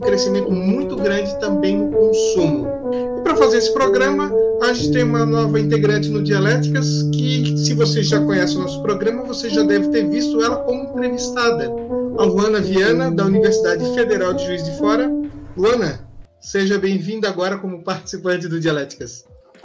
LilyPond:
\new Staff \with { instrumentName = "tuba" } { \time 4/4 \tempo 4 = 126 b4 fis4 cis'4 d'4 | a4 d'8 cis'8 b4 a4 | g4 a4 d2~ | d1~ |
d4 d'4 cis'2 | d'2 cis'4 b4 | ais4 b8 a8 gis8 fis8 e4 | a4 b4 cis'4 d'4 | }